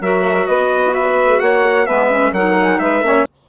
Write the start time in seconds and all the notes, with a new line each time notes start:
0.00 F#3 F#4 A#4 E5
0.46 B3 B4 D#5
0.93 E5
1.39 A#3 C#5 F#5
1.85 G#3 B3 B4 E5
2.10 C#4
2.32 F#3 D#4 A#4 F#5
2.79 G#3 B4 E5
3.02 A#3 C#4 C#5